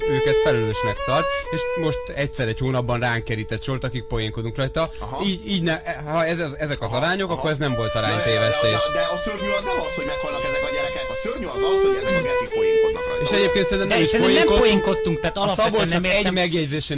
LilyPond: \new Staff \with { instrumentName = "violin" } { \time 4/4 \tempo 4 = 125 a'4. b'8 cis''4 b'4~ | b'8 a'2.~ a'8~ | a'1~ | a'1 |
d''2.~ d''8 c''8 | b'8 c''2.~ c''8 | g'4 c''8 b'8 a'4 b'4~ | b'4 a'2. | }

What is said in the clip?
őket felelősnek tart, és most egyszer egy hónapban ránk kerített sort, akik poénkodunk rajta. Aha. Így, így ne, ha ez, ez, ezek az Aha, arányok, aha. akkor ez nem volt Ja, ja, ja, aránytévesztés. De, de, de a szörnyű az nem az, hogy meghalnak ezek a gyerekek. A szörnyű az az, hogy ezek a gecik poénkodnak rajta. És ugye? egyébként szerintem nem De is szerintem nem poénkodtunk. poénkodtunk, tehát A Szabolcs nem csak egy értem. megjegyzésén